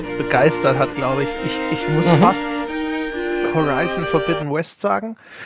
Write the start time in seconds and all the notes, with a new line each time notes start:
0.00 A#2 D4 A#4
0.06 F4
0.91 A#3 A#4 F5
1.34 C4 D#4
1.79 D4 F4
2.23 A#3 D4
2.67 D#4 G5
3.11 D4 F4
3.55 C4 G4 D#5
4.02 A#3 D5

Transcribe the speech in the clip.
begeistert hat, glaube ich. Ich, ich muss mhm. fast Horizon Forbidden West sagen.